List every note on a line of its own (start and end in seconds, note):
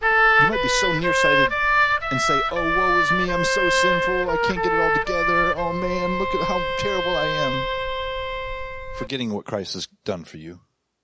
0.01 0.51 A4
0.51 1.02 B4
1.02 1.50 C5
1.50 2.00 D5
2.00 2.51 E5
2.55 3.27 D5
3.27 4.27 C5
4.27 4.52 A#4
4.55 5.05 A4
5.05 5.56 D5
5.56 9.07 C5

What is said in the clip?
You might be so nearsighted and say, Oh, woe is me. I'm so sinful. I can't get it all together. Oh man, look at how terrible I am. Forgetting what Christ has done for you.